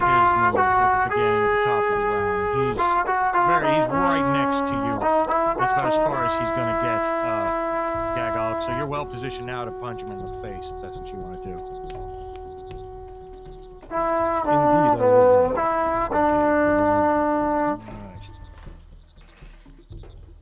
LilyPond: \new Staff \with { instrumentName = "trombone" } { \time 4/4 \tempo 4 = 108 f'4 fis'4 gis'2~ | gis'4 f'8 fis'8 f'8 dis'8 cis'4~ | cis'4 dis'8 e'8 fis'8 dis'8 e'4~ | e'1 |
fis'1~ | fis'1~ | fis'4 e'4 d'4 b4 | e'4 d'2. | }